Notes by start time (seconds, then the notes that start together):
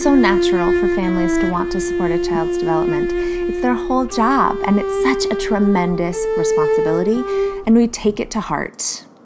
0.00 F4
1.02 E4
1.55 F4
4.09 G4
6.12 A4
7.13 G4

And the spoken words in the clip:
so natural for families to want to support a child's development. It's their whole job, and it's such a tremendous responsibility, and we take it to heart.